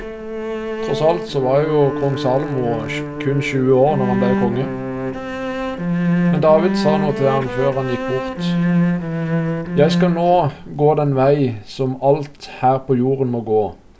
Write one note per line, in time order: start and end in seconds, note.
0.00 1.28 A3
1.28 3.86 D3
3.88 4.51 G3
4.51 5.14 C3
5.14 5.77 C4
5.77 6.42 F3
6.46 7.09 G3
7.09 7.41 A3
7.44 7.72 B3
7.72 8.36 C4
8.36 9.00 F3
9.00 9.64 E3
9.65 10.30 F3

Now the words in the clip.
Tross alt så var jo kong Salomo kun 20 år når han ble konge. Men David sa noe til han før han gikk bort. Jeg skal nå gå den vei som alt her på jorden må gå.